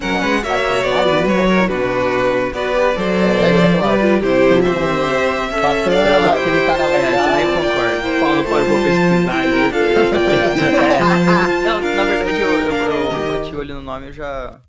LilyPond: <<
  \new Staff \with { instrumentName = "violin" } { \time 4/4 \tempo 4 = 142 fis''4 e''4 d''4 cis''4 | b'2 d''2~ | d''2 c''4 e''4~ | e''2 f''4 g''4 |
a''2 g''2 | a''2 g''4 f''4 | g''2 a''2 | f''4 g''4 f''8 dis''4. | }
  \new Staff \with { instrumentName = "violin" } { \time 4/4 ais'8 b'8 cis''4. b'4 ais'8 | fis'2 b'4 c''4~ | c''4 b'4 g'4 c''4~ | c''4 e''4 d''4 c''4~ |
c''4 d''2 c''4~ | c''2~ c''8 ais'8 a'4 | d''4 c''2. | ais'1 | }
  \new Staff \with { instrumentName = "viola" } { \time 4/4 cis'4 fis'2~ fis'8. e'16 | d'2 fis'8 g'8 a'4~ | a'4 g'8 f'8 e'4 g'4~ | g'4 a'2 g'4 |
f'2. e'4 | f'2 e'4 f'4~ | f'4 e'4 f'2~ | f'4 dis'4 d'4 g'4 | }
  \new Staff \with { instrumentName = "cello" } { \time 4/4 fis8 gis8 ais4 b4 fis4 | b,2 b4 fis4 | f4 g4 c4 c'4~ | c'4 cis'4 d'4 e'4 |
f'8 e'8 d'8 c'8 ais2 | a8 g8 f4 c'4 d'8 c'8 | ais4 c'4 f4 f'4 | d'4 dis'4 ais4 dis4 | }
>>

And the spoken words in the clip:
que eu acho que cai como uma luva pra ele. É, selado. engraçado, bacana, Selado. aquele cara É, legal. também concordo. Paulo parou pra pesquisar ali, o Toru também. É. Não, na verdade, eu, eu, eu bati o olho no nome e eu já